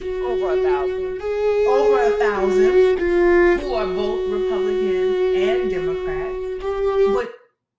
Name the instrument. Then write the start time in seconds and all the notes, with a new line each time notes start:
viola
0.00 F#4
1.19 G#4
2.36 F#4
2.98 F4
3.60 F#4
6.61 G4